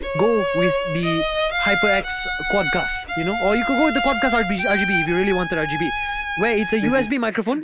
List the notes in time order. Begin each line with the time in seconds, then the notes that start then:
0.02 C#5
1.02 D#5
1.51 F5
2.03 F#5
3.08 F5
4.58 G5
5.07 G#5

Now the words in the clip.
go with the HyperX Quadcast, you know, or you could go with the Quadcast RGB, RGB if you really wanted RGB, where it's a This is- USB microphone.